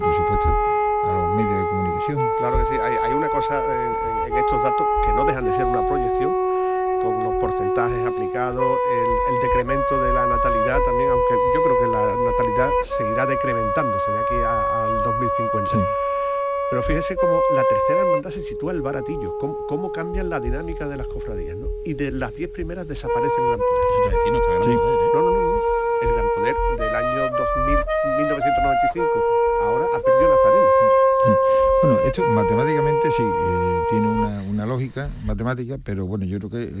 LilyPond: \new Staff \with { instrumentName = "saxophone" } { \time 4/4 \tempo 4 = 56 gis'2 a'2 | gis'4 fis'2. | b'4 cis''4 b'2 | cis''1 |
c''4 gis'2.~ | gis'4. ais'8 b'8 ais'4.~ | ais'4 dis''8 d''8 dis''8 f''8 ais'4 | c''2 ais'2 | }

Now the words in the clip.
por supuesto a los medios de comunicación. Claro que sí, hay, hay una cosa en, en- en estos datos que no dejan de ser una proyección con los porcentajes aplicados, el, el decremento de la natalidad también, aunque yo creo que la natalidad seguirá decrementándose de aquí a- al 2050. Sí. Pero fíjese cómo la tercera hermandad se sitúa el baratillo, cómo, cómo cambian la dinámica de las cofradías, ¿no? Y de las diez primeras desaparece el gran poder. Eso te va a decir nuestra gran Sí. poder, ¿eh? No, no, no, no. El gran poder del año 2000, 1995, ahora ha perdido Nazareno. Sí. Bueno, esto matemáticamente sí, eh, tiene una, una lógica matemática, pero bueno, yo creo que